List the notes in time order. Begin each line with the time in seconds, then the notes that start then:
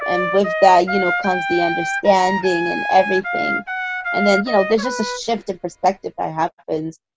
0.00 D5
0.43 D#5
0.86 F5
1.23 G5
2.04 A#5
2.43 G#5
3.23 F5
3.66 F#5
4.04 F5
4.46 D#5
4.77 B4 C#5